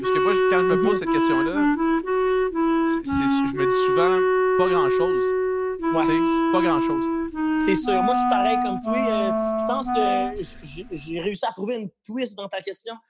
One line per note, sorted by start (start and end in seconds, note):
0.00 1.01 F#4
1.02 1.51 E4
1.51 1.75 D4
1.75 2.00 E4
2.03 2.50 F#4
2.50 3.01 E4
3.03 3.53 C#4
3.53 5.79 F#4
5.79 7.30 E4
7.31 7.81 D#4
7.81 8.81 B3
8.81 9.82 A3
9.82 10.33 B3